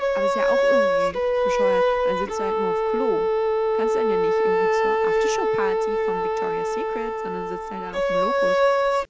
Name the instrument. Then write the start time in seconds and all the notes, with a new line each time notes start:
violin
0.00 C#5
1.14 B4
2.28 A4
7.92 C#5